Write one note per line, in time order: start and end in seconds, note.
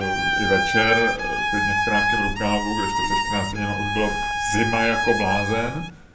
0.00 1.18 G5
1.18 2.35 G#5
2.35 3.53 A#5
3.55 5.90 G#5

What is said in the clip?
i večer, klidně v krátkém rukávu, kdežto před 14 dněma už byla zima jako blázen.